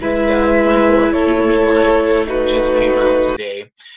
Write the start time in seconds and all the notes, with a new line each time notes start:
0.00 G#3 E4 B4 E5
1.12 A3 A4 C#5
2.26 D#4 F#4 B4